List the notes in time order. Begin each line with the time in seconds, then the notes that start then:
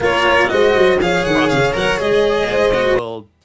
0.00 A#3 F4 A#4 C#5
0.49 G#3 F#4 C5 D#5
0.76 F#3
1.00 F3 G#4 C#5 F5
1.24 D#3 F#5
1.48 C#3 F5
1.73 F#3 A#4 F#5
1.96 G#3 G#4 D#5
2.50 C5
2.73 F#4